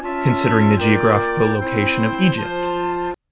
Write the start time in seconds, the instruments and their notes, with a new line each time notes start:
0.00 bassoon C#4, clarinet F4, oboe E5, flute A5
0.77 bassoon A#3, oboe D5, flute G5
1.58 bassoon C4, clarinet E4, oboe C5
2.36 bassoon F3, clarinet F4, flute A5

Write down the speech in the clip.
considering the geographical location of Egypt